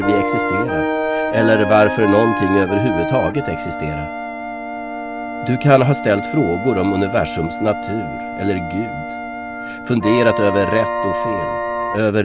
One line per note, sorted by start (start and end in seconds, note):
0.00 0.68 D4
0.00 0.67 F4
0.00 1.33 A#4
0.00 0.67 F5
0.67 2.00 D#4
0.67 1.34 D#4
0.67 1.32 G5
1.32 1.99 C4
1.32 1.99 C5
1.32 2.65 G#5
1.99 2.66 D4
1.99 2.67 F4
1.99 9.99 A#4
2.65 3.32 D#4
2.65 3.35 D#4
2.65 3.32 G5
3.32 11.98 A#3
3.32 9.99 D4
3.32 10.00 F5
10.00 11.98 F4
10.00 11.98 D5
10.00 11.98 A#5